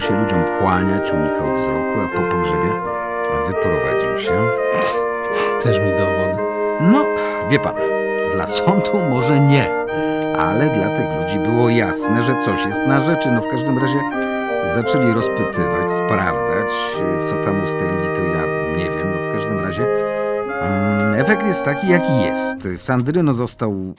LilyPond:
<<
  \new Staff \with { instrumentName = "trumpet" } { \time 4/4 \tempo 4 = 85 ais'2 c''2 | d''4 dis''4 f''8 dis''8 d''4 | dis''4 c''2 dis''4 | f''2 g''2~ |
g''4 gis''4 g''4 ais''4 | g''4 f''8 dis''8 d''8 dis''8 d''4 | dis''1~ | dis''4 f''4 g''2 | }
  \new Staff \with { instrumentName = "horn" } { \time 4/4 f'4 g'2 a'4 | ais'2 c''4 ais'4~ | ais'4 gis'2 ais'4 | c''4 ais'2.~ |
ais'1 | dis''8 d''8 c''8 ais'8 a'4 ais'4~ | ais'1 | c''4 cis''2 c''4 | }
  \new Staff \with { instrumentName = "trombone" } { \time 4/4 d'4 dis'2 f'4~ | f'4 g'4 f'2 | dis'1~ | dis'4 d'4 dis'2~ |
dis'4 f'4 dis'4. f'8 | g'4 c'4 f'2 | g'1 | gis'2 cis'4 dis'4 | }
  \new Staff \with { instrumentName = "tuba" } { \time 4/4 ais4 dis'8 d'8 c'4 f4 | ais4 a8 g8 a4 ais8 gis8 | g4 gis2 g4 | gis4 ais4 dis2 |
dis'4 d'4 dis'4. d'8 | c'8 ais8 a8 g8 f4 ais4 | dis1 | gis4 cis'4 ais4 c'4 | }
>>